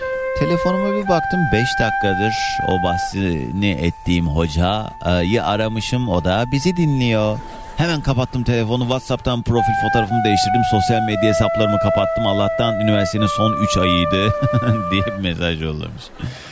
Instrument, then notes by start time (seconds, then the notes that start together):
flute
0.00 C5
1.03 G5
3.10 A5
9.54 G5
10.08 F#5
11.11 E5
13.15 D5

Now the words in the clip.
telefonuma bir baktım 5 dakikadır o bahsini ettiğim hocayı aramışım. O da bizi dinliyor. Hemen kapattım telefonu. WhatsApp'tan profil fotoğrafımı değiştirdim. Sosyal medya hesaplarımı kapattım. Allah'tan üniversitenin son 3 ayıydı diye bir mesaj yollamış.